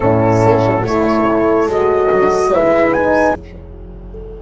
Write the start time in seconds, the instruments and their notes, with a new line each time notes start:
0.00 double bass A2, horn C#4 E4, flute A4
0.82 double bass A3, horn E4 A4, flute C#5
1.66 double bass G#3, horn F#4, flute D#5
2.11 double bass F#3
2.51 double bass G#3, horn E4 B4, flute E5
2.93 horn D#4, flute G#5